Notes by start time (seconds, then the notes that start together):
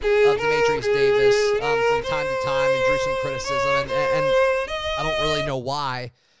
0.02 G#4
0.38 A#4
0.82 G#4
1.61 A#4
2.03 C5
3.44 C#5
3.88 C5
4.67 D#5